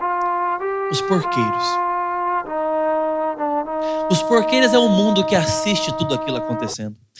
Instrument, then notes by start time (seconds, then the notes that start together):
trombone
0.00 F4
0.59 G4
1.22 F4
2.45 D#4
3.37 D4
3.65 D#4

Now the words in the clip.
Os porqueiros. Os porqueiros é um mundo que assiste tudo aquilo acontecendo